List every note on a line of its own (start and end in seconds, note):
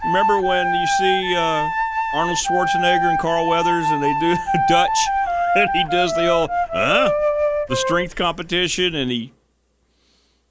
0.00 0.40 A5
0.41 1.21 G5
1.21 2.42 A5
2.44 3.24 G5
3.25 4.46 A5
4.46 4.86 G5
4.86 5.06 A5
5.06 5.26 G5
5.26 5.66 F5
5.66 5.86 G5
5.88 6.05 F5
6.05 6.45 E5
6.47 6.67 F5
6.68 6.87 E5
6.87 7.67 D5
7.68 8.09 C5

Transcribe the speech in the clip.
Remember when you see uh, Arnold Schwarzenegger and Carl Weathers and they do Dutch and he does the old huh the strength competition and he